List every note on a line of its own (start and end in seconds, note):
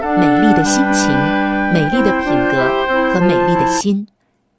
0.00 0.62 D4
0.00 1.94 D4
0.00 0.63 A4
0.00 0.65 F#5
0.62 1.89 G3
0.62 1.91 B4
0.62 3.18 G5
1.91 2.23 C4
1.91 2.25 E4
1.91 3.81 C5
2.24 2.55 D4
2.24 2.55 F4
2.55 2.86 E4
2.55 2.87 G4
2.87 3.17 C4
2.87 3.18 E4
3.17 3.80 F3
3.17 3.50 F4
3.17 3.81 A5
3.50 3.81 E4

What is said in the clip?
美丽的心情、美丽的品格和美丽的心，